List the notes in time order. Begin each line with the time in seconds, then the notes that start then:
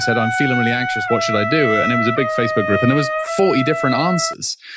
0.00 F#5
1.08 E5
2.16 D#5
3.26 E5